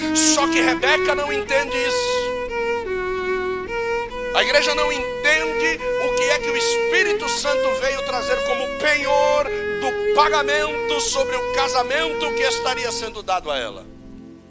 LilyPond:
\new Staff \with { instrumentName = "violin" } { \time 4/4 \tempo 4 = 146 dis'4 e'4 fis'4 gis'8 ais'8 | b'2 ais'4 fis'4~ | fis'4 ais'4 b'2~ | b'4 ais'4 b'4. ais'8~ |
ais'4 gis'8 ais'8 c''4 cis''4~ | cis''2 c''4 gis'4~ | gis'2 ais'4 b'4~ | b'4 ais'2. | }